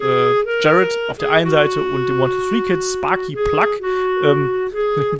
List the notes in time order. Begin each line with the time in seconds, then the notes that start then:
0.00 G#4
0.44 A#4
1.17 G#4
1.42 F#4
3.32 G#4
3.79 F#4
4.71 G#4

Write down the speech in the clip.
äh, Jarrett auf der einen Seite und dem One-Two-Three Kids, Sparky Plug, ähm, dem